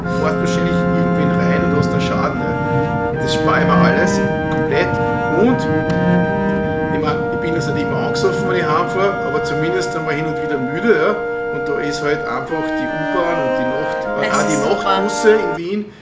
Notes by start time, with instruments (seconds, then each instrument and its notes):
0.00 cello F3, trombone C4, horn G#4, clarinet F5
2.35 cello A#3, trombone D4, horn A#4
3.14 cello D#3, trombone D#4, clarinet G5
3.54 cello F3
3.93 cello G3
4.30 cello D#3
4.69 cello A#3, trombone D4, clarinet F5
5.45 cello D#3, trombone D#4, clarinet G5
5.86 cello F3
6.25 cello G3
6.66 cello D#3
7.01 cello A#3, trombone D4, clarinet F5
12.48 cello D#4, trombone D#4, clarinet G5
12.86 cello D4
13.25 cello C4, horn C5
13.65 cello A#3
14.04 cello G#3, clarinet F5
14.81 cello A#3, trombone D4, horn A#4
15.20 horn G#4